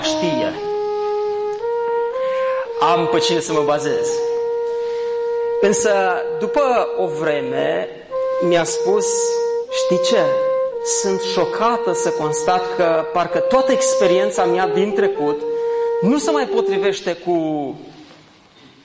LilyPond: \new Staff \with { instrumentName = "horn" } { \time 4/4 \tempo 4 = 113 dis'4 gis'2 ais'4 | c''4 ais'4. a'8 ais'4~ | ais'1~ | ais'2.~ ais'16 c''8.~ |
c''16 ais'2 c''4.~ c''16~ | c''16 ais'2.~ ais'8.~ | ais'4 c''2 ais'8 gis'8 | g'8 a'8 ais'4. a'8 g'4 | }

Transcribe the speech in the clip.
știe. Am pe cine să mă bazez. Însă, după o vreme, mi-a spus, știi ce? Sunt șocată să constat că parcă toată experiența mea din trecut nu se mai potrivește cu